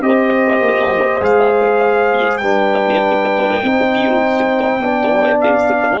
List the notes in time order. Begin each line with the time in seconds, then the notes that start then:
0.00 C4 G4 C5 D#5
0.59 A#3
1.21 G#3 G#4 F5
2.37 G3 D4 B4 G5
3.63 C4 D#4 C5
4.79 B3 D4 D5
5.40 F5